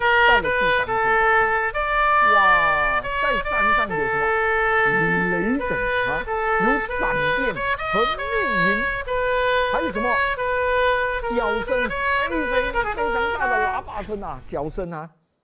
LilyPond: \new Staff \with { instrumentName = "oboe" } { \time 4/4 \tempo 4 = 139 ais'4 b'4 a'2 | d''2. cis''4 | d''4 a'2.~ | a'4 b'4. a'4. |
b'4. cis''8 dis''4 cis''4~ | cis''4 b'2 cis''4 | b'2 ais'4 b'8 cis''8~ | cis''8 b'4 ais'16 gis'16 ais'4 fis'4 | }